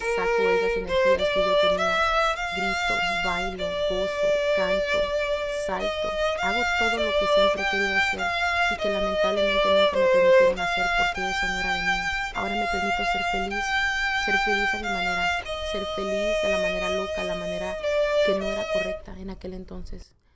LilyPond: \new Staff \with { instrumentName = "violin" } { \time 4/4 \tempo 4 = 101 ais'4. c''8 d''4 e''4 | f''2 d''2~ | d''4.~ d''16 dis''4 f''4 d''16~ | d''8. g''4 f''4 dis''4 d''16~ |
d''8. c''4 f''4 g''4~ g''16~ | g''8. f''2 g''4~ g''16~ | g''4 f''4 dis''2~ | dis''2 d''4 dis''4 | }